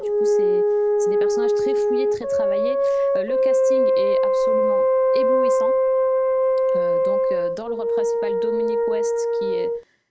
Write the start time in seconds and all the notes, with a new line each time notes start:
0.00 G#4
2.20 C#5
3.27 C5
7.66 A#4